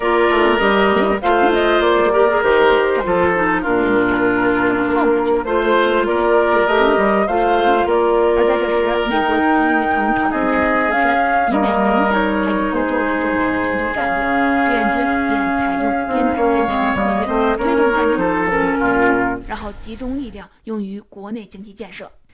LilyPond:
<<
  \new Staff \with { instrumentName = "flute" } { \time 4/4 \tempo 4 = 99 d''4 dis''4 f''8 dis''8 d''4 | c''2 ais'2~ | ais'4 c''4 d''4 dis''4 | f''4 d''2 g''4~ |
g''4 dis''4 f''4 dis''4 | cis''4 c''2 f''4~ | f''1 | dis''4 cis''4 c''8 ais'4. | }
  \new Staff \with { instrumentName = "oboe" } { \time 4/4 ais'2 c''4. ais'8~ | ais'4 a'4 f'2~ | f'4 c''4 ais'2 | c''4 ais'2.~ |
ais'4 gis'2 ais'4~ | ais'4 gis'2.~ | gis'2. cis''4~ | cis''8 c''8 ais'4 a'4 f'4 | }
  \new Staff \with { instrumentName = "clarinet" } { \time 4/4 f'4 g'4 f'4. g'16 gis'16 | g'4 f'8 dis'8 d'2~ | d'4 f'2 g'4 | f'2. dis'4~ |
dis'2 cis'4 ais4 | dis'2. cis'4~ | cis'2~ cis'8 dis'8 cis'8 c'8 | ais8 c'8 cis'8 dis'4 cis'4. | }
  \new Staff \with { instrumentName = "bassoon" } { \time 4/4 ais8 a8 g4 a4 ais4 | dis4 f4 ais,2 | ais4 a4 ais4 a8 g8 | a4 ais2 dis'4~ |
dis'4 c'4 cis'4 g4~ | g4 gis4 gis,4 cis4~ | cis2 cis'8 c'8 ais8 gis8 | g8 a8 ais4 f4 ais,4 | }
>>